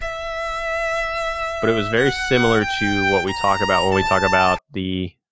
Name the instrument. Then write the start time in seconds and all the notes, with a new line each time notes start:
violin
0.01 E5
1.96 F#5
2.61 G5
3.27 A#5
3.91 A5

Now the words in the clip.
But it was very similar to what we talk about when we talk about the